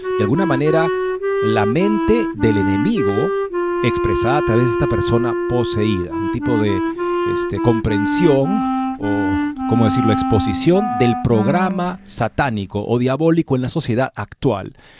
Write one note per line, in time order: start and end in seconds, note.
0.00 0.29 F#4
0.32 0.61 E4
0.62 1.18 F#4
1.18 1.75 G4
1.75 2.33 E4
2.35 2.92 D4
2.92 3.50 G4
3.50 6.07 F4
6.07 6.36 E4
6.38 6.64 D4
6.64 6.93 E4
6.95 7.52 F4
7.53 7.81 E4
7.85 8.39 D4
8.39 8.96 C4
8.98 9.53 D4
9.53 10.69 C4
10.69 11.26 B3
11.26 11.83 G3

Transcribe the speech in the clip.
de alguna manera, la mente del enemigo expresada a través de esta persona poseída, un tipo de este, comprensión o, ¿cómo decirlo?, exposición del programa satánico o diabólico en la sociedad actual.